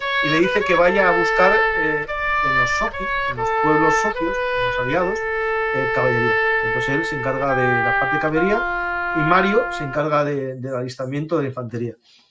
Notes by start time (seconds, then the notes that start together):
0.00 C#5
0.42 B4
0.60 C#5
0.85 A4
2.07 D5
2.92 C#5
3.36 A4
4.14 B4
4.99 A4
7.47 G4
8.34 F4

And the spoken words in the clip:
y le dice que vaya a buscar eh, en los Soki, en los pueblos socios, en los aliados, eh, caballería. Entonces él se encarga de la parte de caballería y Mario se encarga del alistamiento de la infantería.